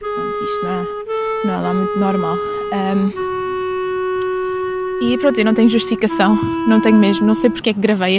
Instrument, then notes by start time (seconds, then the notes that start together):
clarinet
0.01 G#4
1.06 A4
1.61 G#4
3.12 F#4
6.06 E4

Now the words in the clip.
Pronto, isto não é, não é lá muito normal. Um, e pronto, eu não tenho justificação, não tenho mesmo, não sei porque é que gravei,